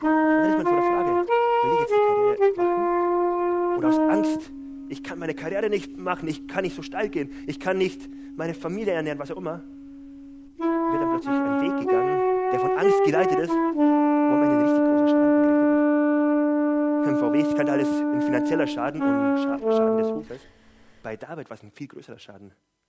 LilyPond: \new Staff \with { instrumentName = "saxophone" } { \time 4/4 \tempo 4 = 95 dis'4 f'4 ais'4 gis'8. g'16 | f'2 dis'4 cis'4~ | cis'1~ | cis'1~ |
cis'8. e'4 cis'4 fis'4~ fis'16~ | fis'16 g'8 fis'8 e'8 d'2~ d'16~ | d'1~ | d'2 cis'4 a4 | }